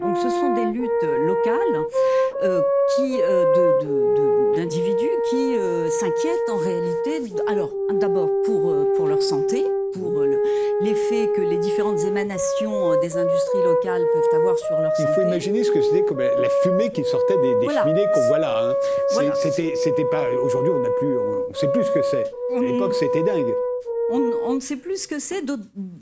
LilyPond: \new Staff \with { instrumentName = "horn" } { \time 4/4 \tempo 4 = 78 f'4 ais'4. c''8 cis''4 | c''4 gis'4 ais'2~ | ais'4. gis'8 g'2~ | g'4 gis'2. |
cis''8 c''8 cis''8 b'8 ais'4 dis''4 | gis'4 cis''4 b'4 dis''4 | cis''4. b'2~ b'8 | cis''4 b'2 ais'4 | }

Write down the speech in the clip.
Donc ce sont des luttes locales euh, qui, euh, d'individus qui euh, s'inquiètent en réalité, alors d'abord pour, pour leur santé, pour l'effet que les différentes émanations des industries locales peuvent avoir sur leur santé. Il faut imaginer ce que c'était comme la fumée qui sortait des, cheminées qu'on voit là. Hein. C'était pas. Aujourd'hui, on n'a plus, on, ne sait plus ce que c'est. À l'époque, c'était dingue on, ne sait plus ce que c'est,